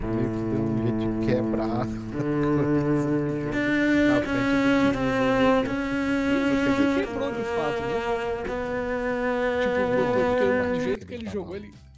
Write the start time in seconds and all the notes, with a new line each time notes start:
0.01 A2
2.12 D3
3.52 D4
4.25 C#4
4.94 C4
5.65 C#4
7.03 A#3
8.47 B3